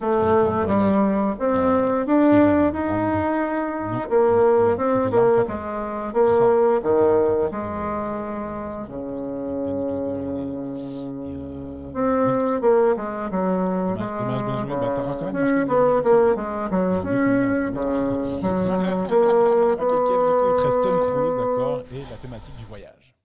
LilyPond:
\new Staff \with { instrumentName = "bassoon" } { \time 4/4 \tempo 4 = 88 a4 g4 c'4 d'4 | dis'2 ais4 c'8 ais8 | gis4 ais4 dis4 gis4~ | gis4 cis2.~ |
cis4. c'4 ais8 gis8 fis8~ | fis8 gis4 cis4 cis'8 b8 ais8 | gis8 fis8 cis'4 cis4 fis4 | ais4 b2. | }